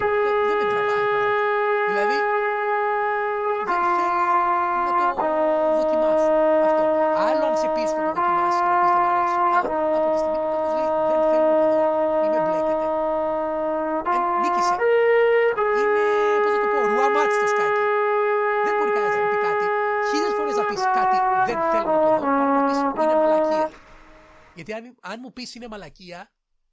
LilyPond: \new Staff \with { instrumentName = "trombone" } { \time 4/4 \tempo 4 = 81 gis'1~ | gis'4 f'2 dis'4~ | dis'2. f'4~ | f'4 dis'2.~ |
dis'2. f'4 | ais'4 gis'2.~ | gis'1 | fis'4 e'8 dis'8 cis'4 dis'4 | }